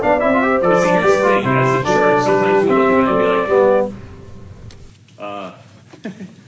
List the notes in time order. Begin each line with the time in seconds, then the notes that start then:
0.00 B3 D4 D5 F5
0.19 C4 E4 E5
0.33 F4
0.42 G4 C5
0.61 F3 A4 D5
0.83 D4
1.02 G3 G4 B4
1.22 F4
1.43 C3 E4 G4 C5
1.83 F#3 D4 A4 D5
2.25 G3 G4 B4
2.68 C4 E5
3.05 F#3 A4 D5
3.47 G3 B3 G4